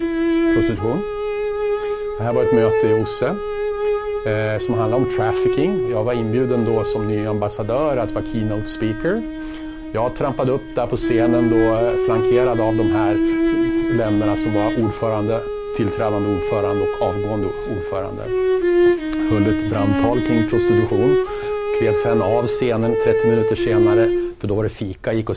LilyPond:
\new Staff \with { instrumentName = "viola" } { \time 4/4 \tempo 4 = 79 e'4 gis'2 a'4 | gis'2 fis'2 | gis'2 dis'2~ | dis'2~ dis'8 e'4 fis'8~ |
fis'8 e'2 dis'4 gis'8~ | gis'1 | fis'8 f'8 dis'4 cis'8 dis'8 f'8 fis'8 | gis'2 a'4 f'4 | }